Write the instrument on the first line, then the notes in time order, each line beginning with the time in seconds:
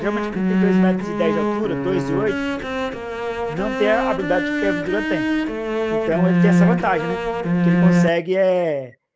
cello
0.00 G#3
0.34 F#3
1.00 G#3
1.63 C#3
2.27 C#4
2.62 C4
2.92 A#3
3.57 C4
4.20 D4
4.86 D#4
5.47 A3
6.13 F3
6.80 A#3
7.44 F3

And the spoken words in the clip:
Geralmente quem tem 2 metros e 10 de altura, 2 e 8, não tem a habilidade que o Kevin Durant tem. Então ele tem essa vantagem, né? que ele consegue é